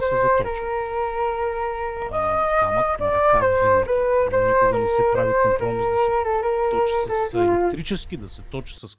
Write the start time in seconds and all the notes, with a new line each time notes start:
0.00 C5
0.44 A#4
2.11 D#5
2.99 D5
3.41 C5
3.86 B4
4.31 C5
4.72 A#4
5.15 C5
5.59 A#4
6.24 A4
6.42 A#4
7.08 A4
7.33 F4